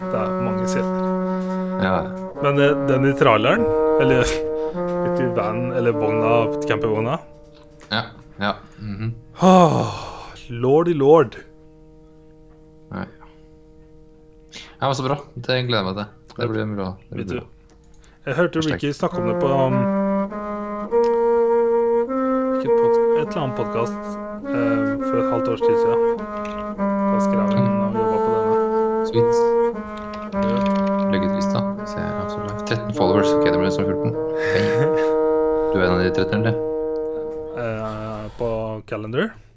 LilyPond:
\new Staff \with { instrumentName = "bassoon" } { \time 4/4 \tempo 4 = 51 fis2 cis4 dis4 | f4 d4 dis2~ | dis1~ | dis1~ |
dis16 f8 g8 gis8 ais4 c'8 ais8 gis16~ | gis8. cis'8 c'8 ais8 gis8 g4 a16~ | a8. ais8 gis8 g4~ g16 gis4 | d4 dis2. | }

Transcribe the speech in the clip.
Det er mange scener. Ja. Men eh, den i traileren, eller ute i van eller vogna, campingvogna Ja. ja. Mm -hmm. oh, Lordy lord. Nei. Ja, men Så bra. Det gleder jeg meg til. Det blir bra. Det blir bra. Jeg hørte. Ricky snakke om det på um, Et eller annet podkast for et halvt års tid siden. Da skrev han og jobba på denne. Sweet. Yep. Lykke til, Life. 13 followers. Ok, det blir snart 14. Hey. Du er en av de 13, eller? Uh, på calendar.